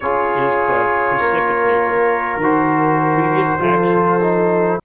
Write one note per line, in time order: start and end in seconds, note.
0.00 1.19 C#4
0.00 2.41 F4
0.00 1.20 G#4
0.00 2.39 C#5
1.19 2.36 A#3
1.19 3.60 A#4
2.36 3.56 D#3
2.36 3.59 F#4
2.36 4.80 C5
3.59 4.80 F3
3.59 4.19 F4
3.59 4.80 A4
4.21 4.80 D#4